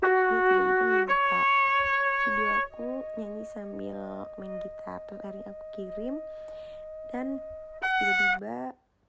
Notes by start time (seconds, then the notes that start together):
0.02 F#4
1.07 C#5
2.69 D#5
7.81 F#5